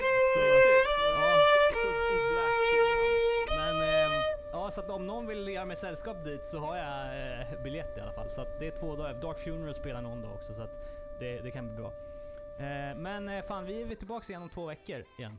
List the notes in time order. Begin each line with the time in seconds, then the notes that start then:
0.00 C5
0.85 D5
1.73 A#4
3.47 D#5
4.33 D5